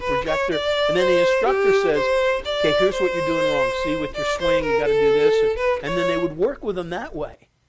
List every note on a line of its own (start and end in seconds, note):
0.00 0.24 B4
0.26 0.50 C#5
0.51 0.97 D5
0.97 1.45 C5
1.45 1.93 G4
1.93 2.42 C5
2.45 2.91 D5
2.91 4.12 C5
4.14 4.38 D5
4.39 4.61 C5
4.61 4.85 A#4
4.85 5.56 A4
5.56 5.80 B4
5.85 6.34 C#5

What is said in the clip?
projector. And then the instructor says, okay, here's what you're doing wrong. See, with your swing, you got to do this. And, and then they would work with them that way.